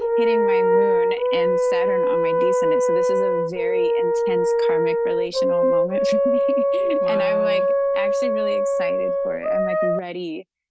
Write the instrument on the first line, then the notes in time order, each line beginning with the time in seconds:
horn
0.00 A#4
1.17 B4
3.55 A#4
5.33 C5
5.89 C#5
9.42 D#5